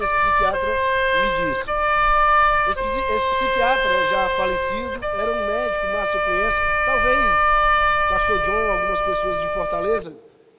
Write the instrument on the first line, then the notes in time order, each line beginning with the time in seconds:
oboe
0.00 D5
0.52 C5
1.67 D5
2.75 C5
5.01 D5